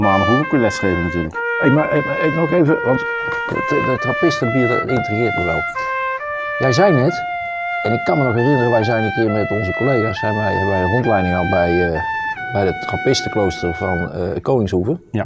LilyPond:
\new Staff \with { instrumentName = "trumpet" } { \time 4/4 \tempo 4 = 136 d''4 c''2 ais'4 | c''2 ais'2 | c''4 d''4 e''4 f''4~ | f''4 c''4 d''2 |
f''2. a''4 | g''4 e''2 a''4~ | a''4 g''2 a''4 | fis''1 | }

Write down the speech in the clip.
Maandag moet ik ook weer lesgeven natuurlijk. Hey, maar, hey, maar, hey, nog even, want het trappistenbier dat intrigeert me wel. Jij zei net, en ik kan me nog herinneren, wij zijn een keer met onze collega's, zijn wij, hebben wij een rondleiding gehad bij, bij het trappistenklooster van eh Koningshoeven. Ja.